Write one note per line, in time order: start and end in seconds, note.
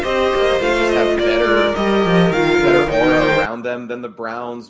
0.00 0.33 C4
0.00 0.59 G4
0.00 1.14 C5
0.00 0.61 D#5
0.35 0.60 A#3
0.59 1.17 A3
0.59 1.74 F4
0.59 0.89 F5
0.89 1.17 D#5
1.18 1.44 A#3
1.18 3.16 A#4
1.18 1.75 D5
1.44 1.73 G#3
1.75 2.05 G3
1.75 2.33 G4
1.75 2.32 D#5
2.05 2.30 F3
2.30 2.58 D#3
2.30 2.86 F4
2.30 2.89 F5
2.59 2.87 D3
2.86 3.46 D#3
2.86 3.43 D#4
2.86 3.46 G5
3.16 3.45 C5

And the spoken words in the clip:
you know they just have better better aura around them than the Browns.